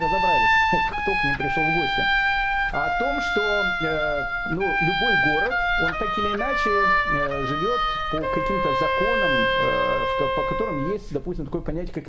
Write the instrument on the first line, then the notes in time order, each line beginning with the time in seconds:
oboe
0.00 A5
0.92 G#5
1.39 G5
2.73 F5
4.60 G5
5.50 F5
5.91 D#5
6.38 D5
7.29 D#5
8.21 C5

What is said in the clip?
разобрались, кто к ним пришел в гости о том, что э, ну, любой город, он так или иначе э, живет по каким-то законам, э, по которым есть, допустим, такое понятие, как